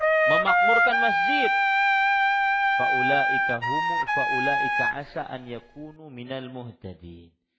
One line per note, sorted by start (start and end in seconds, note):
0.00 0.45 D#5
0.46 0.91 F5
0.91 3.61 G5
3.61 4.06 A#5
4.06 4.96 G#5